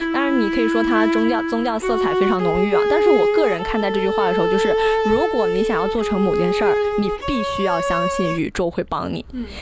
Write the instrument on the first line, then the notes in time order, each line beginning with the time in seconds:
violin
0.00 E4
1.82 F#4
2.39 G#4
3.58 A4
5.98 G#4
7.21 C#5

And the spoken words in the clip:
当然，你可以说它宗教宗教色彩非常浓郁啊。但是我个人看待这句话的时候，就是如果你想要做成某件事儿，你必须要相信宇宙会帮你，嗯，